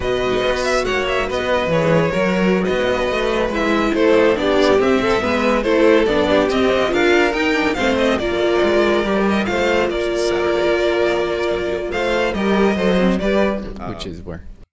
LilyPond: <<
  \new Staff \with { instrumentName = "violin" } { \time 4/4 \tempo 4 = 141 dis''4. e''8 fis''8 e''8 dis''4 | cis''2~ cis''16 dis''4.~ dis''16~ | dis''16 e''4 c''4 d''4 e''8.~ | e''4~ e''16 c''4 d''4 dis''8.~ |
dis''16 f''4 g''4 f''8 dis''8 d''8.~ | d''4.~ d''16 dis''8 f''4 d''8.~ | d''1 | f''4 dis''2 d''4 | }
  \new Staff \with { instrumentName = "violin" } { \time 4/4 b'2 cis''4 b'4~ | b'4 ais'4~ ais'16 b'4.~ b'16~ | b'4~ b'16 a'4 g'4. a'16~ | a'16 b'4 a'4. g'4~ g'16~ |
g'16 ais'2 c''4 ais'8.~ | ais'2~ ais'16 c''4 ais'8.~ | ais'1 | c''4 ais'4 c''4 b'4 | }
  \new Staff \with { instrumentName = "viola" } { \time 4/4 fis'1 | gis'4 fis'2.~ | fis'16 e'2 d'4 c'8.~ | c'16 b4 e'4 d'4 c'8.~ |
c'16 f'4 dis'8 d'8 c'4 f'8.~ | f'4~ f'16 g'4 f'4.~ f'16~ | f'1~ | f'4 g'4 a'8 c'8 g'4 | }
  \new Staff \with { instrumentName = "cello" } { \time 4/4 b,4 b4 ais4 b4 | e4 fis4~ fis16 b4 a8.~ | a16 gis4 a4 b4 c'8.~ | c'16 gis4 a4 b4 c'8.~ |
c'16 d'4 dis'4 a4 ais8.~ | ais16 gis4 g4 a4 ais8.~ | ais1 | a4 g4 fis4 g4 | }
>>